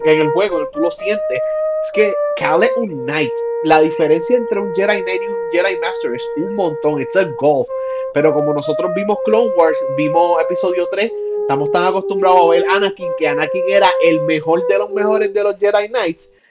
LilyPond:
\new Staff \with { instrumentName = "horn" } { \time 4/4 \tempo 4 = 125 ais'4 c''8 d''8 dis''2 | d''4 c''4 ais'2~ | ais'1~ | ais'1 |
c''4 d''4 dis''4 c''4~ | c''2. gis'4~ | gis'4 g'2 c''8 b'8 | c''2 b'4 g'4 | }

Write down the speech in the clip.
en el juego, tú lo sientes, es que Cal es un Knight. La diferencia entre un Jedi Knight y un Jedi Master es un montón, it's a golf. Pero como nosotros vimos Clone Wars, vimos episodio 3, estamos tan acostumbrados a ver Anakin, que Anakin era el mejor de los mejores de los Jedi Knights,